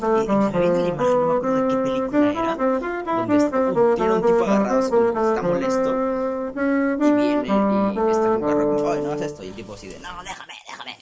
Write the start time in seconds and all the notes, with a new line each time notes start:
0.00 A3
0.27 G3
0.52 F3
0.96 B3
1.41 C4
2.11 D4
2.34 E4
2.58 C4
2.80 F4
3.05 E4
3.27 D4
3.51 C4
3.74 A#3
3.98 A3
4.21 A#3
4.45 G3
4.67 C4
4.90 A#3
5.14 A3
5.41 F3
5.60 C4
6.55 C#4
6.98 D4
7.47 G3
7.94 A3
8.39 D3